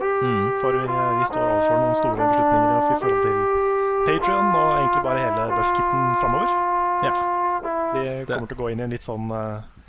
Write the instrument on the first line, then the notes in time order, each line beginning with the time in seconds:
trombone
0.00 G4
0.87 F4
1.31 D#4
2.17 D4
3.01 G4
4.21 F4
5.05 E4
5.49 F4
7.62 E4